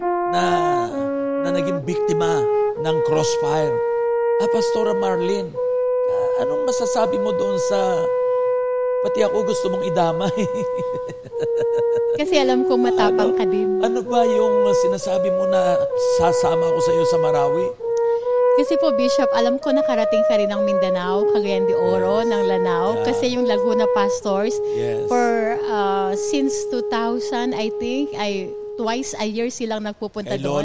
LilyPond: \new Staff \with { instrumentName = "horn" } { \time 4/4 \tempo 4 = 65 f'4 cis'4 gis'4 ais'4~ | ais'2 b'2~ | b'1~ | b'16 ais'4 fis'2 b'8.~ |
b'16 cis''4 b'2 ais'8 b'16~ | b'16 cis''4 dis''4 cis''8 gis'8 ais'8.~ | ais'4~ ais'16 b'4 gis'4.~ gis'16~ | gis'1 | }